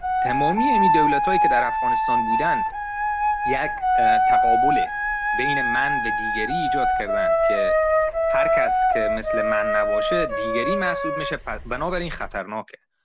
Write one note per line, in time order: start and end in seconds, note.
0.00 0.26 F#5
0.26 0.53 G#5
0.55 1.08 A5
1.08 1.62 G#5
1.62 2.70 A5
2.71 3.78 G#5
3.78 4.85 F#5
4.85 6.47 G#5
6.47 7.01 F#5
7.06 7.56 E5
7.56 8.10 D#5
8.13 8.65 E5
8.65 8.91 F#5
8.91 9.18 E5
9.23 10.28 D#5
10.28 11.36 C#5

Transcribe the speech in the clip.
تمامی امی دولت هایی که در افغانستان بودن یک تقابل بین من و دیگری ایجاد کردن که هر کس که مثل من نباشه دیگری محسوب میشه. بنابراین خطرناکه.